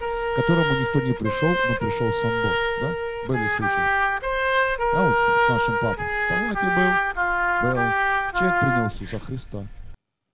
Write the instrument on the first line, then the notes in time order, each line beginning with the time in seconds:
oboe
0.00 A#4
1.24 C5
1.80 A#4
3.32 G#4
3.60 G4
4.22 C5
4.78 A#4
5.97 G#4
6.54 G4
7.15 F4
7.75 G4
8.32 F4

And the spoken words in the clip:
которому никто не пришел, но пришел сам Бог. Да? Были случаи. Да, вот с нашим папой. В палате был, был. Человек принял Иисуса Христа.